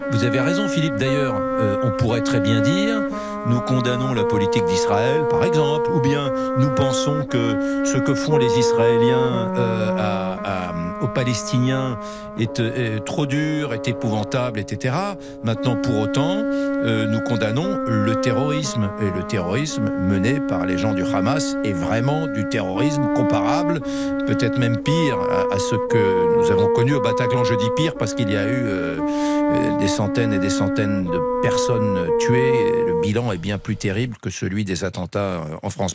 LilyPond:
\new Staff \with { instrumentName = "bassoon" } { \time 4/4 \tempo 4 = 58 cis'4 c'4 cis'4 gis4 | ais2 c'4 cis'4 | ais4 fis4 gis2 | cis2. cis'4~ |
cis'4 c'4 gis4 cis'4~ | cis'2 d'4 cis'4 | b4 ais4 b4 cis'4 | d'4 cis'4 b4 ais4 | }